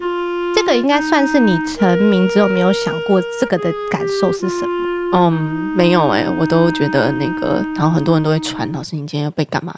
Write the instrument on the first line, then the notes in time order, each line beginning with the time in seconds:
clarinet
0.00 F4
0.88 D#4
1.75 A#4
3.53 G#4
3.96 G4
4.39 F4
5.27 D#4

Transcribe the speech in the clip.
这个应该算是你成名之后没有想过这个的感受是什么。嗯，没有哎、欸，我都觉得那个，然后很多人都会传，老师你今天要被干嘛？